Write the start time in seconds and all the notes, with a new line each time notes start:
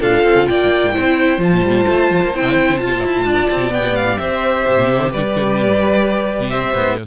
0.00 D4 F4 A4 F5
0.23 C4
0.47 A#3 D5 G5
0.92 C4 E4 C5
1.37 F3 F4 A5
1.61 G3
1.87 A3
2.10 F3
2.22 A#3
2.34 C4 E4 G5
2.77 F4 A5
3.03 E4
3.25 D4 D5
3.50 C4
3.70 B3 G4 G5
3.95 F5
4.17 C4 C5 E5
4.67 C3
5.10 G3 B4 D5
6.50 C4 C5 E5
6.74 B3